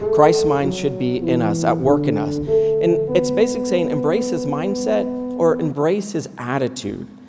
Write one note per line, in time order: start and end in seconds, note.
0.00 0.60 A3
0.62 1.21 F#3
1.21 1.83 E3
1.84 2.46 D3
2.46 3.07 A3
3.07 5.70 B3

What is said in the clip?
Christ's mind should be in us, at work in us. And it's basically saying embrace his mindset or embrace his attitude,